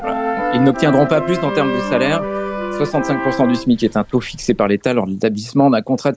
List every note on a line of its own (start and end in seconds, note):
0.00 0.35 A3
0.00 0.36 C4
0.00 0.73 A4
0.00 0.73 F5
0.35 0.71 B3
0.35 0.71 D4
0.71 1.44 C4
0.71 1.08 E4
0.71 1.09 G4
0.71 1.47 E5
1.10 1.46 F4
1.10 2.22 C5
1.44 2.91 G3
1.44 1.82 G4
1.44 2.93 D5
1.82 2.18 D4
2.18 2.55 G4
2.18 2.91 B4
2.56 2.93 F4
2.91 3.65 C3
2.91 3.67 E4
2.91 3.64 G4
2.91 3.67 C5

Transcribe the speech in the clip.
Voilà. Ils n'obtiendront pas plus en termes de salaire. 65% du SMIC est un taux fixé par l'État lors de l'établissement d'un contrat de